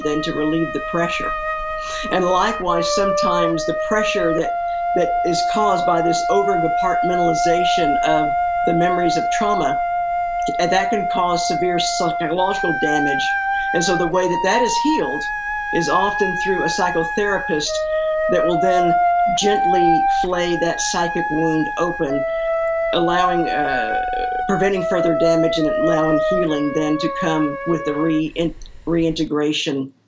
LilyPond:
\new Staff \with { instrumentName = "flute" } { \time 4/4 \tempo 4 = 68 dis''2. d''4 | dis''4 f''2.~ | f''1~ | f''2 g''2 |
ais''4 gis''2. | dis''4 f''4 g''4 gis''4~ | gis''4 e''4 fis''2 | e''4 dis''4 cis''2 | }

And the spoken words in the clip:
then to relieve the pressure. And likewise, sometimes the pressure that, that is caused by this over compartmentalization of the memories of trauma, that can cause severe psychological damage. And so, the way that that is healed is often through a psychotherapist that will then gently flay that psychic wound open allowing uh, preventing further damage and allowing healing then to come with the re- reintegration